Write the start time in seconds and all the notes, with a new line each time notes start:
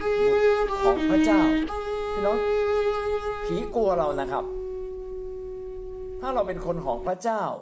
0.00 G#4
0.68 G4
0.96 D#4
1.68 G#4
3.70 F#4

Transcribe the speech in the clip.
บุตรของพระเจ้าพี่น้องผีกลัวเรานะครับถ้าเราเป็นคนของพระเจ้า